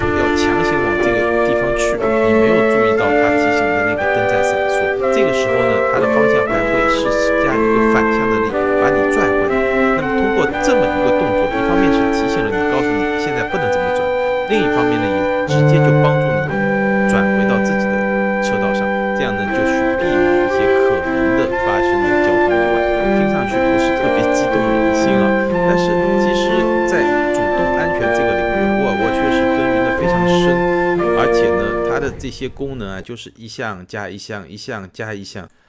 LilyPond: <<
  \new Staff \with { instrumentName = "trumpet" } { \time 4/4 \tempo 4 = 60 d''2 e''4 f''4 | g''4 e''4 d''8 e''8 d''8 c''8~ | c''8 d''4 e''8 fis''8 g''4.~ | g''8 fis''4 g''2 fis''8~ |
fis''8 g''2.~ g''8~ | g''4. a''4 g''4.~ | g''4. a''2~ a''8 | g''2 a''4 d''4 | }
  \new Staff \with { instrumentName = "horn" } { \time 4/4 a'4 d''4 cis''4 d''4~ | d''4 c''4. b'4 a'8~ | a'8 g'4. a'8 b'4 a'8~ | a'4. b'4 a'8 b'8 c''8~ |
c''8 b'2. c''8~ | c''2 d''4. c''8~ | c''2. d''4~ | d''4 c''2 ais'4 | }
  \new Staff \with { instrumentName = "viola" } { \time 4/4 f'2 a'2 | g'2 a'8 e'4.~ | e'8 d'4 c'4 d'4 e'8~ | e'8 d'2.~ d'8~ |
d'2.~ d'8 e'8 | f'8 g'8 e'8 f'2 e'8 | d'8 e'4 f'2~ f'8~ | f'4 e'4 f'2 | }
  \new Staff \with { instrumentName = "double bass" } { \time 4/4 d'4 ais4 a4 d'4 | b4 c'8 ais8 a8 gis4 a8~ | a8 b4 c'4 b4 cis'8~ | cis'8 d'4 b4 d'4 d8~ |
d8 g2. c'8 | d'8 e'8 c'8 f'8 d'8 ais8 g8 c'8 | ais8 a8 g8 f8 g8 a8 d'8 c'8 | ais8 g8 c'4 f4 ais4 | }
>>